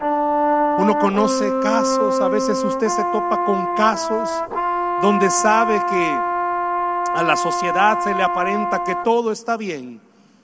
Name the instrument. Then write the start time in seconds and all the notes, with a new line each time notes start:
trombone
0.00 D4
1.15 C4
2.84 F4
3.92 E4
4.54 F4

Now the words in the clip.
Uno conoce casos, a veces usted se topa con casos donde sabe que a la sociedad se le aparenta que todo está bien,